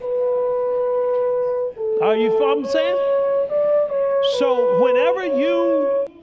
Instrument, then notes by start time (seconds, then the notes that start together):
horn
0.00 B4
1.76 A4
2.61 C#5
3.49 D5
3.89 C#5
4.32 B4
5.20 C#5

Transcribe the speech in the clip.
Are you following what I'm saying? So whenever you